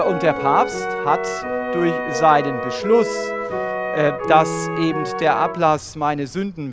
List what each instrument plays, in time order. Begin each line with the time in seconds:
0.00 tuba A#3, trombone C#4, horn C#5, trumpet F#5
0.34 tuba G#3, horn B4
0.69 tuba F#3, trombone F#4, horn A#4
1.08 trumpet E5
1.41 tuba B3, horn B4, trumpet D#5
2.10 tuba A#3
2.79 tuba G#3, trombone E4, trumpet E5
3.49 tuba F#3, trombone F#4, trumpet D#5
4.19 tuba E3, trombone G#4, trumpet C#5
4.89 tuba F#3, trombone F#4, horn A#4
5.27 trombone E4